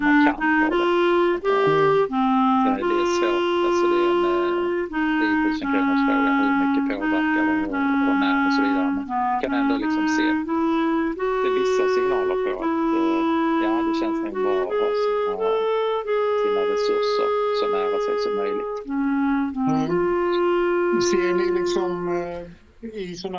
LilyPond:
\new Staff \with { instrumentName = "clarinet" } { \time 4/4 \tempo 4 = 86 d'8 dis'8 f'4 g'4 c'4 | f'2. dis'4 | cis'2 dis'4 cis'4~ | cis'4 b8 cis'8 dis'4 e'4 |
fis'2 e'2~ | e'8 fis'8 gis'4 a'4 gis'4~ | gis'2. cis'4 | c'8 f'2.~ f'8 | }